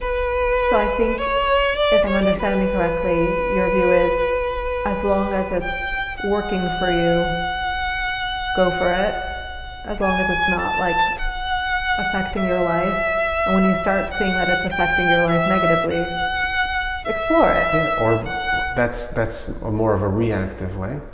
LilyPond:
\new Staff \with { instrumentName = "violin" } { \time 4/4 \tempo 4 = 102 b'2 cis''4 d''8 cis''16 d''16 | b'1~ | b'4. g''4 fis''4.~ | fis''1~ |
fis''4 gis''4 a''4 fis''4~ | fis''4 e''2. | fis''4 g''4 e''4 fis''4~ | fis''4 e''2 fis''4 | }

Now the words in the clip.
So I think, if I'm understanding correctly, your view is as long as it's working for you, go for it. As long as it's not like affecting your life. And when you start seeing that it's affecting your life negatively, explore it. Yeah, or that's that's a more of a reactive way.